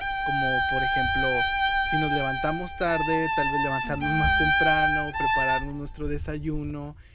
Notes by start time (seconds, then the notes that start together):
0.00 G5
2.86 A5
4.00 G5
5.12 A5